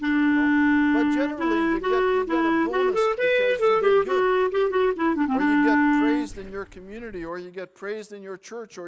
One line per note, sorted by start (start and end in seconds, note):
0.00 1.34 D4
1.37 1.80 E4
1.80 2.25 F#4
2.26 2.70 E4
2.70 2.92 F#4
2.93 3.15 A4
3.17 3.59 B4
3.59 3.81 A4
3.82 4.04 G4
4.05 4.50 F#4
4.51 4.70 G4
4.70 4.92 F#4
4.96 5.15 E4
5.15 5.26 D4
5.27 5.38 C4
5.38 6.27 D4